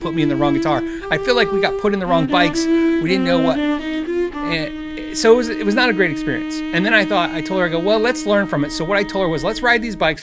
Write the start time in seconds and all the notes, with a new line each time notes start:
0.01 E4
1.01 G4
2.06 C4
2.28 D4
2.53 E4
3.07 C4
3.55 D4
3.79 D#4
4.05 F4
4.33 D4
4.58 D#4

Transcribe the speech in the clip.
put me in the wrong guitar. I feel like we got put in the wrong bikes. We didn't know what. Uh, so it was it was not a great experience. And then I thought I told her I go, well, let's learn from it. So what I told her was let's ride these bikes